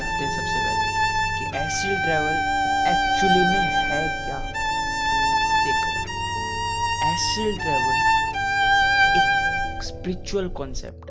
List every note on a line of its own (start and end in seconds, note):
0.00 1.52 A5
1.52 4.54 G5
4.54 6.06 A5
6.07 7.58 A#5
7.59 8.33 A5
8.33 9.85 G5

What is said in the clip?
आते हैं सबसे पहले, कि एस्ट्रल ट्रैवल एक्चुअली में है क्या? देखो एस्ट्रल ट्रैवल एक स्पिरिचुअल कॉन्सेप्ट